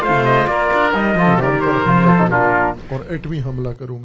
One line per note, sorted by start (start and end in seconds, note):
0.00 0.46 A3
0.00 0.91 F4
0.00 0.49 C5
0.00 0.24 F5
0.25 0.46 D#5
0.46 0.70 A#3
0.46 1.17 A#4
0.46 0.92 D5
0.73 0.93 D4
0.93 1.15 G3
0.93 1.17 D#4
0.93 1.39 D#5
1.15 1.37 F3
1.15 1.39 F4
1.15 1.42 A4
1.39 1.85 D#3
1.39 1.84 G4
1.39 2.07 A#4
1.39 1.61 D5
1.61 2.29 C5
1.85 2.30 F3
1.85 2.17 F4
2.07 2.29 A4
2.17 2.29 D#4
2.29 2.76 A#2
2.29 2.76 D4
2.29 2.75 F4
2.29 2.76 A#4